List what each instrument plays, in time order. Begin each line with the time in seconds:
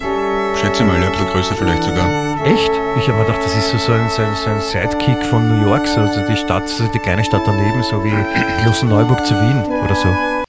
0.00 tuba G3, saxophone C#4, flute A4, violin E5
1.16 tuba F#3
1.57 tuba E3, saxophone D4, violin F#5
2.00 tuba D3
2.36 tuba A3, saxophone C#4, violin E5
4.73 saxophone D4, tuba D4, violin F#5
6.92 violin A5
7.28 tuba C#4, saxophone E4
8.10 violin G5
8.86 tuba D4, saxophone D4, violin F#5
9.66 tuba B3, flute B4, violin G#5